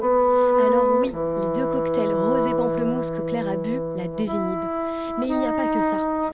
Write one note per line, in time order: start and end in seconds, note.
0.00 1.05 B3
1.12 4.25 E3
4.25 5.27 E4
5.27 6.32 D#4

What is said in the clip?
Alors oui, les deux cocktails rose et pamplemousse que Claire a bu la désinhibent. Mais il n'y a pas que ça.